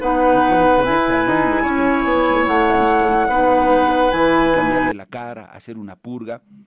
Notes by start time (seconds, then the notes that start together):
0.00 B3 D#4 B4 F#5
0.83 E4 G#5
1.26 D#4
1.62 C#4 C#5
2.04 B3
2.47 A3 F#5
3.28 B3 D#4 B4
4.11 E3 E4 G#5
4.52 D#4